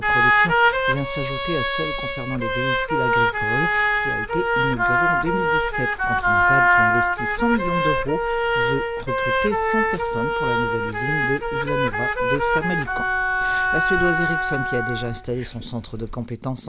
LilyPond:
\new Staff \with { instrumentName = "oboe" } { \time 4/4 \tempo 4 = 126 gis'4 ais'8 c''8 cis''2~ | cis''4 c''4 ais'4 gis'4~ | gis'4 ais'4 f'4 ais'4 | gis'8 fis'8 f'2 gis'8 ais'8 |
c''4 ais'2 c''4 | a'4 ais'2 gis'4 | ais'8 b'8 gis'8 b'8 ais'8 gis'8 fis'4~ | fis'1 | }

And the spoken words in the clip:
production vient s'ajouter à celle concernant les véhicules agricoles qui a été inaugurée en 2017. Continental, qui investit 100 millions d'euros, veut recruter 100 personnes pour la nouvelle usine de Villanova de Famalicão. La Suédoise Ericsson, qui a déjà installé son centre de compétences